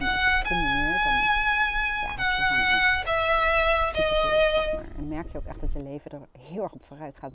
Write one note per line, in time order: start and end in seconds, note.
0.00 0.43 F#5
0.44 2.17 G#5
2.17 3.04 F#5
3.06 3.92 E5
3.94 4.81 D#5